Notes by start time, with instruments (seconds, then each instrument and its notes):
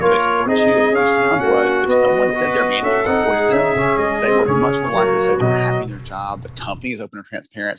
0.00 tuba A#3, trombone F4, clarinet A#4, trumpet C#5
0.45 tuba C4, trombone D#4, clarinet G#4, trumpet D#5
0.90 tuba C#4, trombone C#4, trumpet F5
1.39 tuba A#3, clarinet F#4, trumpet F#5
1.86 tuba B3, trombone B3, trumpet D#5
2.34 trombone F#4, clarinet B4
2.82 tuba C#4, clarinet A4, trumpet E5
3.05 tuba C4, trombone D#4, trumpet F#5
3.25 tuba G#3, clarinet G#4
3.51 tuba C#4, trumpet E5
3.75 tuba C#3, trombone C#4
3.97 tuba G#3, trumpet D#5
4.24 trombone C4
4.45 tuba C#3, trombone C#4, trumpet C#5
4.92 tuba F#3, trombone A#3, clarinet F#4
5.39 tuba B2, trombone F#3, trumpet D#5